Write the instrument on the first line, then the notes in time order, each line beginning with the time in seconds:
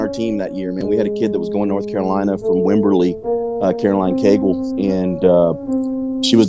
tuba
0.00 C#4
0.81 G#3
2.42 A3
3.23 A#3
4.05 C4
4.86 C#4
5.66 C4